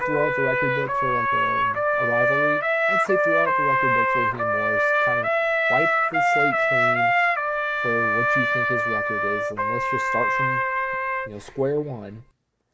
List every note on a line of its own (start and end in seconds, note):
0.00 0.87 B4
0.87 1.74 C#5
1.75 2.62 D5
2.62 3.05 E5
3.08 3.46 D5
3.46 4.33 C5
4.38 5.23 D5
5.23 6.10 E5
6.13 6.52 F5
6.52 6.95 E5
6.95 7.36 F5
7.36 9.53 D5
9.57 11.31 C5